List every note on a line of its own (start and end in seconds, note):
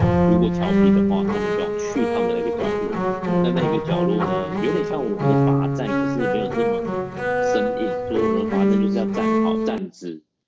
0.00 0.63 F3
0.63 1.29 G3
1.31 1.94 G#3
1.94 2.59 A#3
2.61 2.94 G#3
2.95 3.25 F#3
3.25 3.58 F3
3.60 3.88 D#3
3.88 4.21 F3
4.25 4.55 F#3
4.55 5.20 G#3
5.21 5.86 C#3
5.86 6.18 C#4
6.18 6.51 B3
6.53 6.85 A#3
6.85 7.17 F#3
7.17 8.15 B3
8.17 8.48 A3
8.48 9.14 G3
9.14 9.78 A3